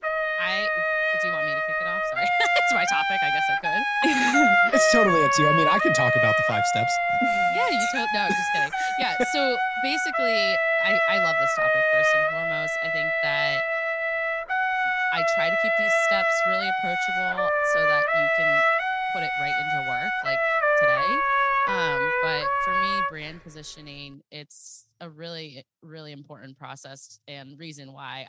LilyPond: \new Staff \with { instrumentName = "trumpet" } { \time 4/4 \tempo 4 = 83 dis''2. f''4 | g''4 gis''4 f''8 dis''8 cis''4 | dis''4 f''2 gis''4 | fis''2 e''2 |
dis''4 e''2. | fis''4 e''2 fis''4 | d''4 e''4 fis''2 | e''8 d''8 cis''4 b'4 cis''4 | }